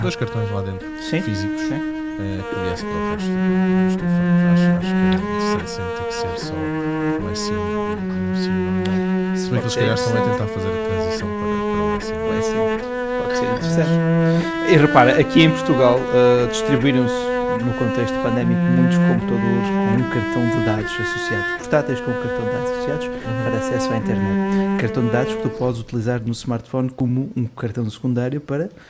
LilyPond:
\new Staff \with { instrumentName = "cello" } { \time 4/4 \tempo 4 = 75 ais4 dis'2 ais8 gis8 | fis4 f4 fis8 gis8 ais4 | dis4 gis4 fis2 | b4 a4 gis4 a4 |
b4 e4 e'8 d'8 c'4 | b8 a8 b4 c'4 f4 | g4 e'4 f'4 b4~ | b4 c'4 g4 a4 | }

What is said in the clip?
dois cartões lá dentro, Sim. físicos, Sim. Que viesse para o resto dos telefones. Acho, acho que era interessante sem ter que ser só um eSIM e, e um SIM normal. Se bem que eles, calhar, estão a tentar fazer a transição para, para o eSIM. O eSIM. Pode ser interessante. E repara, aqui em Portugal uh, distribuíram-se no contexto pandémico, muitos computadores com um cartão de dados associados, portáteis com um cartão de dados associados uhum. para acesso à internet. Cartão de dados que tu podes utilizar no smartphone como um cartão secundário para